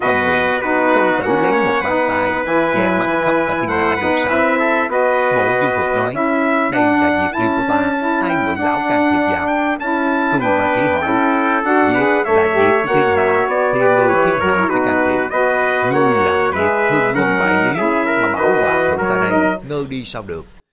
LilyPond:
<<
  \new Staff \with { instrumentName = "trumpet" } { \time 4/4 \tempo 4 = 98 dis''4 b'4 fis''2 | gis''2 fis''4 e''4 | dis''2 e''4 fis''4 | a''4. g''8 fis''4. g''8 |
a''4 g''2 fis''4 | e''4 fis''8 e''8 d''4 cis''4 | b'4 dis''4 fis''4 e''4 | fis''4 e''4 dis''4 cis''8 dis''8 | }
  \new Staff \with { instrumentName = "trumpet" } { \time 4/4 b'4 fis'4. cis''8 b'4~ | b'2 c''8 b'4 a'8 | b'2 a'2~ | a'1~ |
a'4 b'4 a'4. b'8 | cis''2~ cis''8 b'4 ais'8 | fis'4 b'4 cis''4 b'4 | ais'4 gis'8 ais'8 b'4 ais'4 | }
  \new Staff \with { instrumentName = "saxophone" } { \time 4/4 fis'4 dis'4 cis'4 dis'4 | e'2~ e'8 dis'8 e'4 | fis'2 e'4 d'4 | e'8 d'8 e'4 d'2 |
e'4 d'4 e'4 fis'8 gis'8 | a'8 g'8 fis'4. g'4 fis'16 e'16 | dis'4 fis'2 gis'4 | cis'8 dis'8 e'4 fis'4. dis'8 | }
  \new Staff \with { instrumentName = "bassoon" } { \time 4/4 b,4 b4 ais4 b4 | e8 fis8 e4 a8 b8 c'4 | b2 cis'4 d'4 | cis'2 d'2 |
cis'4 b4 cis'4 d'4 | a4 ais4 b4 e8 fis8 | b,4 b4 ais4 gis4 | fis4 cis4 dis8 e8 fis4 | }
>>